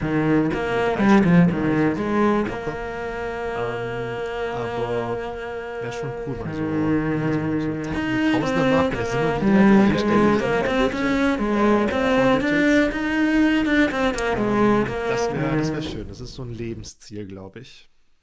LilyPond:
\new Staff \with { instrumentName = "cello" } { \time 4/4 \tempo 4 = 121 dis4 ais4 g8 f8 dis4 | gis4 ais2.~ | ais1~ | ais4 dis2. |
dis'4 c'4 ais4 g4 | gis4 ais8 c'8 cis'4 gis4 | c'4 d'4 dis'4. d'8 | c'8 ais8 gis4 ais4 dis4 | }